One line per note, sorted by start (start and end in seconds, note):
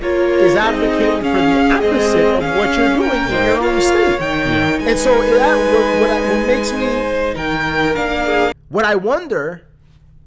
0.00 0.61 A#3
0.00 0.61 F4
0.00 0.59 A#4
0.00 0.62 C#5
0.59 1.21 C4
0.59 1.21 D#4
0.59 2.99 G#4
0.59 1.22 D#5
1.21 1.81 C#4
1.21 1.80 C#4
1.21 1.80 F5
1.80 2.40 G#3
1.80 2.43 C4
1.80 2.40 D#5
2.40 3.31 C#4
2.40 2.98 C#4
2.40 3.00 F5
2.98 4.19 A#3
2.98 3.29 A#4
2.98 3.60 G5
3.29 3.59 D#4
3.29 3.60 C5
3.59 4.19 F4
3.59 4.82 C#5
3.59 4.20 F5
4.20 4.79 D#3
4.20 7.95 D#4
4.20 4.79 G5
4.79 7.34 G#3
4.79 6.77 B4
4.79 7.34 G#5
6.77 7.35 C5
7.35 7.96 D#3
7.35 8.25 A#4
7.35 7.95 G5
7.95 8.52 A#3
7.95 8.52 D4
7.95 8.52 F5
8.25 8.52 G#4